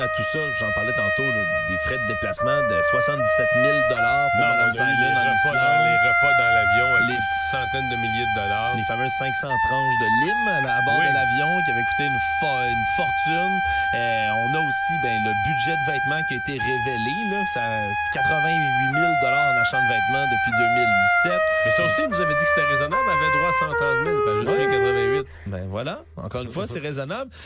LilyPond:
\new Staff \with { instrumentName = "trumpet" } { \time 4/4 \tempo 4 = 76 dis''2. d''4 | dis''4 f''4 g''4 f''4~ | f''4 g''2. | a''4 gis''8 g''2~ g''8~ |
g''1~ | g''4 gis''2 g''4 | f''4 g''4 f''4 dis''4 | d''4 c''4 ais'8 gis'8 g'4 | }